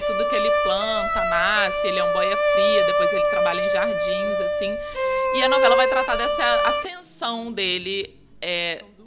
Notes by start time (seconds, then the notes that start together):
0.00 D5
0.80 E5
1.55 D5
4.94 C5
6.08 D5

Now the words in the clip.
Tudo que ele planta, nasce, ele é um boia fria, depois ele trabalha em jardins, assim. E a novela vai tratar dessa ascensão dele, é,